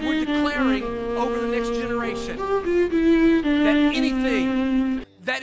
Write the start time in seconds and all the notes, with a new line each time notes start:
0.00 D#4
0.25 D4
0.55 C4
0.80 A#3
2.37 G4
2.64 F4
2.90 E4
3.43 D4
3.93 C4